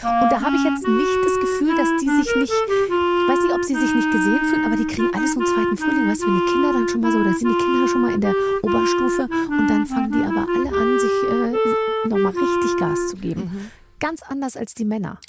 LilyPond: \new Staff \with { instrumentName = "clarinet" } { \time 4/4 \tempo 4 = 146 ais4 cis'4 fis'2 | e'4 d'8 ais'8 a'8 g'8 f'4~ | f'4 dis'2. | f'8 dis'8 f'4 dis'4 f'4~ |
f'4 e'4 f'2 | g'4 f'4. e'8 d'4 | c'8 d'8 e'8 f'8 g'2 | a'4. g'8 f'2 | }